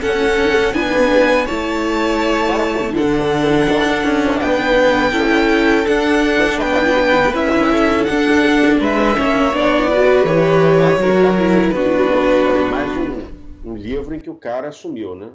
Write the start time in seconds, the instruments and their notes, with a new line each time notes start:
0.00 viola C#4, cello C#4, violin A4 F#5
0.72 cello B3, viola D4, violin B4 G#5
1.45 cello A3, viola E4, violin C#5 A5
2.93 cello D3, viola D4, violin A4 F#5
3.69 cello D4
4.03 cello C#4
4.40 cello B3, violin B4 G5
5.11 cello C#4, viola E4, violin A4
5.85 viola D4, cello D4, violin F#5
6.57 cello B3, violin B4 G5
7.33 cello C#4, viola E4, violin E5
7.71 violin A4
8.04 viola D4, cello D4, violin F#5
8.79 cello G#3, violin B4 E5
9.14 cello A#3, viola C#4, violin C#5
9.53 cello B3, viola D4, violin D5
9.89 viola F#4, violin B4
10.24 cello E3, viola G4, violin C#5
10.97 cello F#3, viola F#4, violin A#4
11.38 viola E4
11.69 cello B3, viola D4, violin F#4 B4